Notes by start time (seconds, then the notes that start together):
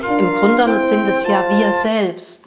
0.00 F4 A#4 F5
0.07 D4
0.62 C4 E4 C5 G5
1.24 F4 A5